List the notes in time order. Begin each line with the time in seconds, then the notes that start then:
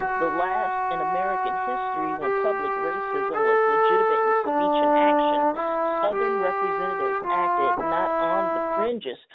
0.00 F#4
2.21 G4
3.34 A4
4.45 D4
5.55 E4
6.11 G4
7.22 F4
7.79 E4